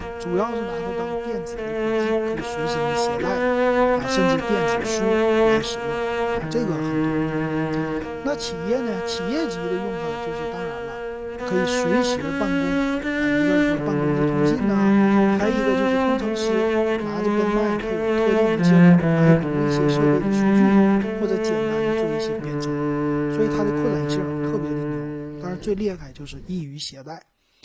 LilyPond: \new Staff \with { instrumentName = "cello" } { \time 4/4 \tempo 4 = 75 ais2 a4 ais4 | b4 c'8 ais8 a4 ais4 | dis2 ais2~ | ais2~ ais16 b4 cis'8.~ |
cis'16 d'4 d4 g4 c'8.~ | c'16 a4 gis4 a4 f8 e16~ | e16 d4 g4 a4.~ a16 | d1 | }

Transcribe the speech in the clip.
主要是拿它当电子的笔记，可以随身的携带，啊，甚至电子书来使用啊，这个很多。那企业呢，企业级的用它就是当然了，可以随时办公啊，一个是说办公的通信呐，还有一个就是工程师。拿着奔迈，它有特定的接口来读一些设备的数据，或者简单的做一些编程，所以它的扩展性特别的牛。但是最厉害就是易于携带。